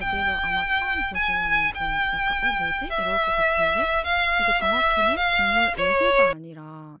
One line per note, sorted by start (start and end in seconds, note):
0.00 1.14 G5
1.14 1.72 G#5
1.74 2.89 G5
2.89 4.04 E5
4.04 4.60 F5
4.60 5.16 E5
5.16 5.74 F5
5.77 6.33 C#5